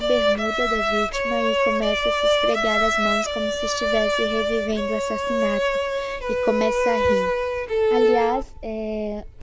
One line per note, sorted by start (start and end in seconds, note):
0.00 0.37 D5
0.37 1.10 E5
1.12 1.81 C#5
1.81 2.54 D5
2.54 3.25 E5
3.25 4.72 D5
4.76 6.21 C#5
6.21 7.67 B4
7.68 8.41 A4